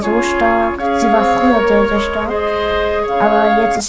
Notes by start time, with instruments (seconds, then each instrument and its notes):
0.00 bassoon C#3, clarinet F4, oboe G#4, flute C#5
0.76 bassoon C#4, clarinet G#4, oboe C#5, flute F5
1.13 bassoon C4
1.51 bassoon A#3, clarinet A#4, flute C#5
1.93 bassoon G#3
2.27 clarinet G#4, oboe C5, flute D#5
3.02 bassoon C#3, oboe C#5, flute F5